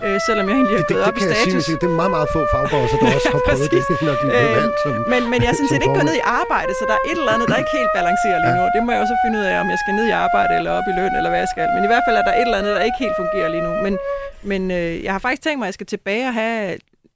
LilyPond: \new Staff \with { instrumentName = "flute" } { \time 4/4 \tempo 4 = 134 e''4 d''4 cis''2 | b'4 d''4 a'4 b'4 | cis''4 d''2~ d''8. ais'16~ | ais'2~ ais'8. c''4 cis''16~ |
cis''8. dis''4 f''2 fis''16~ | fis''8. gis''2 f''4 fis''16~ | fis''4.~ fis''16 f''2~ f''16 | dis''8 f''16 fis''16 dis''2 cis''4 | }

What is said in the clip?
øh, selvom jeg egentlig er det, gået det, op det i status. Sige, det er meget, meget få fagbosser, der også har prøvet det, når de er øh, valgt som Men, men jeg synes ikke gået ned i arbejde, så der er et eller andet, der ikke helt balancerer lige nu. Ja. Det må jeg også finde ud af, om jeg skal ned i arbejde, eller op i løn, eller hvad jeg skal. Men i hvert fald er der et eller andet, der ikke helt fungerer lige nu. Men, men øh, jeg har faktisk tænkt mig, at jeg skal tilbage og have